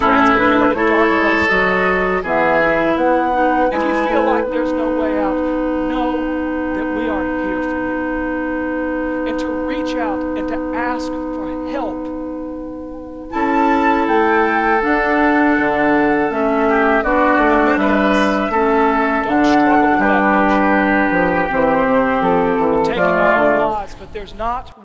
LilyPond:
<<
  \new Staff \with { instrumentName = "flute" } { \time 4/4 \tempo 4 = 81 a'8 b'8 cis''4 dis''4 e''4 | fis''4 gis''4 fis''2~ | fis''1~ | fis''1~ |
fis''2 a''4 g''4 | fis''2 e''4 d''4 | e''2 fis''4 b'4~ | b'4 c''4 a'4 d''4 | }
  \new Staff \with { instrumentName = "oboe" } { \time 4/4 e'4 a'2 gis'4 | b'1~ | b'1~ | b'1~ |
b'2 a'2~ | a'2~ a'8 g'8 fis'4 | b'4 a'2 g'4~ | g'2. f'4 | }
  \new Staff \with { instrumentName = "clarinet" } { \time 4/4 cis'8 d'8 e'4 fis'4 b8 e'8~ | e'8 dis'8 e'4 dis'2~ | dis'1~ | dis'1~ |
dis'2 e'2 | d'2 cis'4 d'4~ | d'4 cis'4 d'2~ | d'4 c'2 a4 | }
  \new Staff \with { instrumentName = "bassoon" } { \time 4/4 a,4 a8 gis8 fis4 e4 | b4 gis8 a8 b2~ | b1~ | b1~ |
b2 cis'4 a4 | d'4 d4 a4 b8 a8 | g4 a4 d4 g4~ | g8 f8 e8 c8 f8 e8 f8 d8 | }
>>